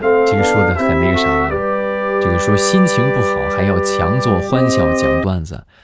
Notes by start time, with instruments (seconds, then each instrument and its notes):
0.00 tuba A3, trombone C4, horn A4, trumpet F5
0.36 tuba B3, trombone D4
0.75 tuba C4, trombone E4, horn G4, trumpet E5
1.13 trombone F#4, horn A4
1.48 tuba G3, trombone G4, horn B4, trumpet D5
4.50 tuba C4, horn C5, trumpet D#5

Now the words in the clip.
这个说的很那个啥，这个说心情不好还要强作欢笑讲段子，